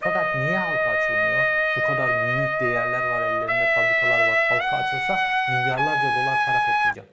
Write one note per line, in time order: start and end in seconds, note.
0.01 3.47 D#5
3.47 4.59 E5
4.59 5.75 F#5
5.76 6.92 G#5